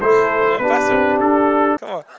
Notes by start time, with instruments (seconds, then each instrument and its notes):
0.00 tuba A3, trombone E4, horn A4, trumpet C5
0.58 tuba B3, trombone D4, horn G4, trumpet B4
0.90 tuba C4
1.20 tuba D4, trumpet A4